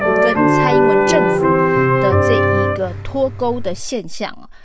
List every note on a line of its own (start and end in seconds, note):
0.00 0.35 F#3
0.00 0.33 A3
0.00 0.35 D5
0.33 0.70 D3
0.33 1.37 D4
0.33 0.70 F#4
0.33 0.69 C5
0.69 1.05 G3
0.69 2.79 G4
0.69 1.39 B4
1.08 1.39 F3
1.38 1.74 E3
1.38 2.78 C4
1.38 2.11 C5
1.75 2.09 C3
2.09 2.79 G2
2.09 2.80 D5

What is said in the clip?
跟蔡英文政府的这一个脱钩的现象啊，